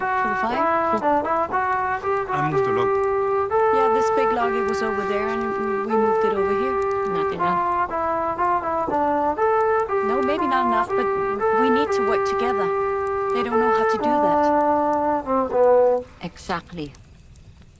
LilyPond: \new Staff \with { instrumentName = "trombone" } { \time 4/4 \tempo 4 = 120 fis'4 e'4 d'8 e'8 fis'4 | g'8 fis'8 g'2 a'4~ | a'8. g'2. a'16~ | a'8. g'2 f'4 e'16~ |
e'8. f'8 e'8 d'4 a'4 g'16~ | g'8. f'4 g'4 a'4 g'16~ | g'2. a'4 | d'2~ d'8 c'8 b4 | }